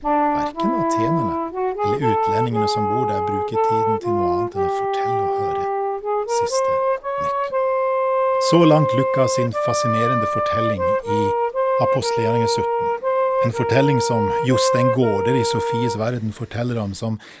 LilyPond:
\new Staff \with { instrumentName = "saxophone" } { \time 4/4 \tempo 4 = 120 d'4 e'2 fis'8 gis'8 | a'4 gis'2 a'4 | f'4 g'2. | gis'8 ais'8 c''4 cis''4 c''4~ |
c''2. d''4~ | d''4. c''8 ais'4 c''4 | ais'2 c''4 ais'4~ | ais'4 c''4 ais'2 | }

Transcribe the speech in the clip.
Verken atenerne eller utlendingene som bor der, bruker tiden til noe annet enn å fortelle og høre siste nytt. Så langt Lukas sin fascinerende fortelling i Apostelgjerningen 17. En fortelling som Jostein Gaarder i Sofies verden forteller om som